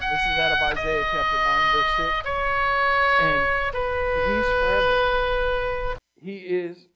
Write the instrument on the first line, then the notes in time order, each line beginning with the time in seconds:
oboe
0.00 F#5
0.75 D#5
2.24 C#5
3.73 B4